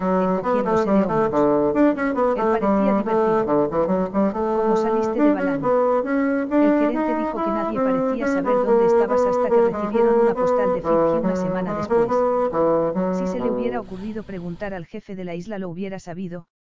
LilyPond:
\new Staff \with { instrumentName = "bassoon" } { \time 4/4 \tempo 4 = 139 fis4 b8 a8 g8 a8 d4 | d'8 cis'8 b8 a8 g4 a4 | d8 e8 fis8 g8 a2 | d'8 cis'8 b4 cis'4 d'4 |
dis'4 e'4 c'4 cis'8 b8 | ais4 b4 ais8 gis8 ais4 | b4 e4 fis4 gis8 ais8 | b4 e4 fis4 b,4 | }